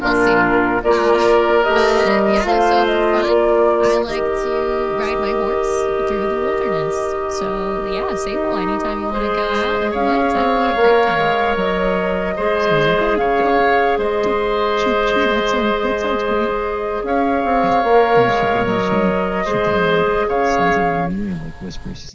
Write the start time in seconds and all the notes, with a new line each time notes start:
0.00 A#2 D4 F4 A#4
0.83 A#3 F4 A#4 D5
1.62 A3 G4 D#5
2.04 G3
2.43 A3 F4 C5 F5
2.86 D#5
3.22 A#3 A#4 D5
4.06 D#3 G4 D#5
8.32 D#4
9.12 G#3 G#4 C5
9.91 C#4 C#5 F5
10.33 C4
10.76 A#3 A#4
11.17 G#3
11.56 F#3 D#5
12.36 G#3 G#4 C5
13.17 C#3 C#5 F5
13.97 G#3 C5 D#5
17.03 C#4 C#5 F5
17.43 C4
17.83 A#3 A#4
18.27 G#3
18.65 F#3 D#5
19.45 G#3 G#4 C5
20.28 C#3 C#5 F5